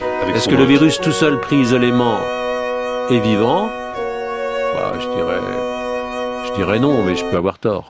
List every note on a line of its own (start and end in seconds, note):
0.00 0.50 B3
0.00 0.48 D#4
0.00 0.73 F#4
0.00 0.48 B4
0.48 0.97 A#3
0.48 0.98 C#4
0.48 1.49 C#5
0.74 0.98 G#4
0.97 1.47 F#3
0.97 7.37 F#4
0.97 1.48 A#4
1.47 3.93 B3
1.47 3.93 B4
1.47 3.94 D#5
3.93 4.91 A#3
3.93 4.90 C#5
3.93 4.92 C#5
4.90 6.88 B3
4.90 6.86 B4
4.90 6.89 D#5
6.88 7.37 C4
6.88 7.37 A4
6.88 7.14 C#5
7.15 7.37 D#5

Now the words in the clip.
est-ce que le virus tout seul pris isolément est vivant? Bah, je dirais, je dirais non, mais je peux avoir tort.